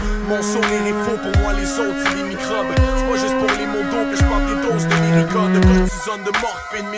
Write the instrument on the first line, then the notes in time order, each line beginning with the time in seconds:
cello
0.00 G#3
1.15 C#4
2.36 C4
3.54 C#4
4.69 E3
5.28 F#3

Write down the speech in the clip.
Mon sourire est faux, pour moi les autres c'est des microbes C'est pas juste pour les mots d'eau que je porte des doses de lyrica De cortisone, de morphine, mes